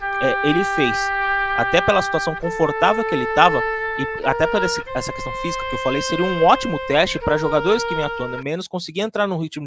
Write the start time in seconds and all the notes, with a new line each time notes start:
0.00 G4
2.43 A4
4.22 A#4
4.85 C5
7.21 A#4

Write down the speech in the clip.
é, ele fez. Até pela situação confortável que ele estava, e até por essa questão física que eu falei, seria um ótimo teste para jogadores que vêm atuando menos conseguir entrar no ritmo